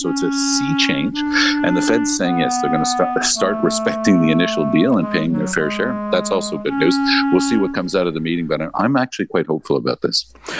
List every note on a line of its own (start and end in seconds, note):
0.00 1.11 C#4
1.11 2.19 D4
2.19 3.30 B3
3.34 4.98 A3
4.98 5.26 G#3
5.26 5.54 F#3
5.56 6.65 G#3
6.65 7.76 C#4